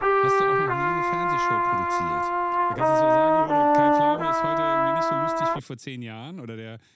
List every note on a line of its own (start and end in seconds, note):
0.01 0.68 G4
0.68 2.77 F4
2.79 3.48 D#4
3.48 4.18 D4
4.19 5.59 E4